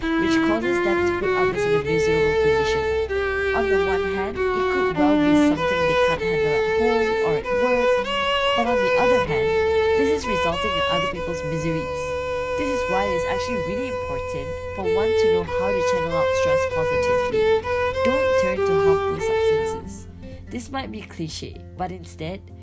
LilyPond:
\new Staff \with { instrumentName = "violin" } { \time 4/4 \tempo 4 = 97 e'4 f'4 fis'8 gis'8 a'4~ | a'4 g'2 fis'4 | d'4 b'4 a'2 | b'4 cis''4 b'4 a'4~ |
a'8 b'8 cis''4 b'2~ | b'1 | a'4 b'4 c''4 b'4 | a'8 b'8 c''4 g'4 a'4 | }